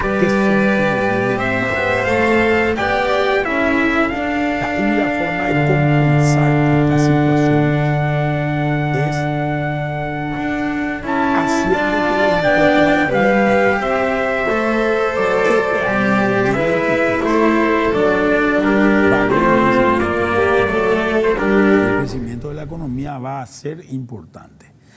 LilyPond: <<
  \new Staff \with { instrumentName = "trumpet" } { \time 4/4 \tempo 4 = 87 d''2 e''4 f''4 | g''4 e''4 f''2~ | f''2 fis''2~ | fis''1 |
a''2 g''4 f''4 | e''2 d''2 | e''4 c''4 d''4 ais'4 | c''4 d''4.~ d''16 c''16 ais'4 | }
  \new Staff \with { instrumentName = "violin" } { \time 4/4 b'2 c''2 | d''4 a'2.~ | a'1~ | a'1~ |
a'4 d''2 b'4 | c''1 | b'4 a'2 g'4 | f'4. g'8 a'4 g'4 | }
  \new Staff \with { instrumentName = "cello" } { \time 4/4 g'2. a'4 | g'4 e'4 d'2~ | d'1~ | d'1 |
e'4 f'4 d'4 g'4~ | g'4 a'2 g'4 | e'2 d'2 | c'4 ais4 a4 d'4 | }
  \new Staff \with { instrumentName = "double bass" } { \time 4/4 g2 c'8 b8 a4 | b4 cis'4 d'2 | d1~ | d2. d'4 |
cis'4 d'4 b4 g4 | c'4 a4 fis4 g4 | gis4 a4 fis4 g4 | a4 ais4 fis4 g4 | }
>>